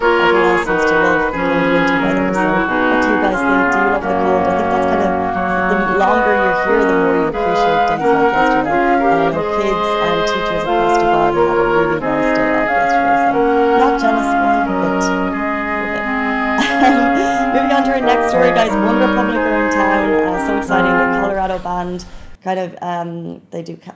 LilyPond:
<<
  \new Staff \with { instrumentName = "flute" } { \time 4/4 \tempo 4 = 90 cis''4 b'2 ais'4 | gis'2 fis'2 | cis''4 dis''2 f''4 | fis''4 f''4 dis''2 |
f''4 cis''4 dis''4 f''4 | fis''4 f''4 dis''2~ | dis''4 f''2 dis''4 | cis''4 c''4 ais'4 gis'4 | }
  \new Staff \with { instrumentName = "oboe" } { \time 4/4 ais'8 gis'8 fis'4 gis'4. fis'8~ | fis'4 f'4 cis'2 | fis'2. b'4 | ais'4 gis'8 ais'8 c''2~ |
c''4 ais'4 gis'2 | ais'4 f'4 ais'4 gis'4~ | gis'2. g'8 gis'8 | ais'4 gis'4. g'8 f'4 | }
  \new Staff \with { instrumentName = "clarinet" } { \time 4/4 f'4 dis'4 cis'4. dis'16 e'16 | dis'4 cis'8 b8 ais2~ | ais4 b4 cis'4 gis'4 | cis'8 dis'8 f'8 g'8 gis'2 |
f'2 dis'4 cis'4~ | cis'1 | c'4 cis'4 c'4 ais4 | dis'2~ dis'8 cis'8 c'4 | }
  \new Staff \with { instrumentName = "bassoon" } { \time 4/4 ais4 dis4 f4 fis4 | b,4 cis4 fis,2 | fis4 b4 ais4 gis4 | ais8 c'8 cis'4 gis2 |
a4 ais4 c'4 cis'4 | ais4 gis4 fis4 gis4~ | gis4 cis2 dis8 f8 | g4 gis4 dis4 f4 | }
>>